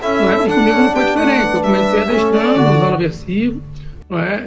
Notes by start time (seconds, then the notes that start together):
0.00 C#4 E4 A4 E5
0.46 D4 F#5
0.70 C#4
0.93 B3 G4 G5
1.15 A3 A4 F#5
1.41 B4
1.61 G3 E5
2.07 A3 C#4 A4
2.32 D5
2.56 D3 F#4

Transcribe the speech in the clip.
é? E comigo não foi diferente. Eu comecei adestrando, usando aversivo, é?